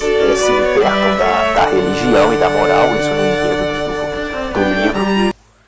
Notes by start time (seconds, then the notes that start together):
0.00 D4 F#4 A4 D5
0.19 C#4
0.41 B3 B4
0.62 C#5
0.80 G3 B4 D5 E5
1.17 A3 A4 C#5
1.60 D3 D5 F#5
4.15 D4
4.33 C4
4.51 B3 D4 G5
4.75 A3
4.93 G3 G4 A#5
5.16 F4